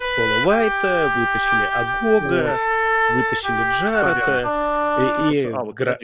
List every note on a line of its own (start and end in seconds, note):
0.00 0.46 B4
0.48 2.43 G4
2.45 3.42 A4
3.42 3.91 G4
3.92 4.41 F#4
4.43 5.33 D4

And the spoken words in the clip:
Пола Уайта, вытащили Агога, Ой. вытащили Джарета. И, и а, вот, гра...